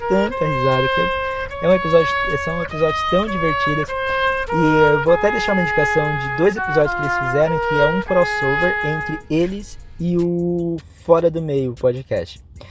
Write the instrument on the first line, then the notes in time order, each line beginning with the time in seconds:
oboe
0.00 A#4
0.30 C5
1.49 C#5
2.69 D#5
3.26 C#5
3.87 C5
4.47 A#4
5.07 G#4
6.56 F#4
6.84 F4
7.45 A#4
8.06 G#4